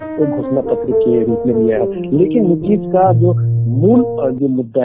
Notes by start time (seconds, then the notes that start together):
0.00 D#4
0.20 D4
0.42 C4
0.65 A#3
0.89 A3
1.27 A#3
1.51 A3
1.75 G3
1.94 F3
2.16 D#3
2.62 F3
3.05 A#2
3.92 A#3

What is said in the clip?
एक घोषणा पत्र के रूप में लिया है। लेकिन नीतीश का जो मूल जो मुद्दा